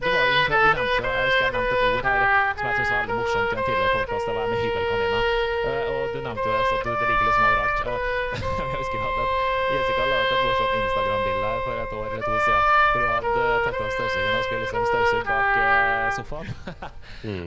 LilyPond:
\new Staff \with { instrumentName = "oboe" } { \time 4/4 \tempo 4 = 118 b'4 a'8 b'8 c''4 b'4 | g'4 gis'4 ais'4 c''4 | ais'1~ | ais'8 c''4 d''2 b'8~ |
b'8 c''2.~ c''8~ | c''1 | d''2 ais'4 c''4~ | c''4 ais'4 g'2 | }